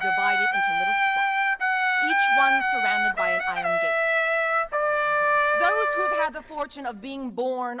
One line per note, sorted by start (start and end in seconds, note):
0.00 0.52 F#5
0.52 1.58 G5
1.59 2.09 F#5
2.09 2.60 G5
2.60 3.12 F#5
3.16 3.40 E5
3.40 3.53 F#5
3.55 3.63 G5
3.63 4.69 E5
4.72 6.30 D5